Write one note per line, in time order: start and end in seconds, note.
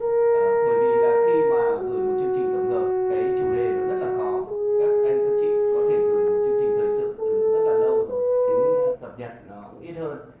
0.00 1.77 A#4
1.77 4.46 F#4
4.47 7.16 G#4
7.18 8.07 A4
8.09 8.97 B4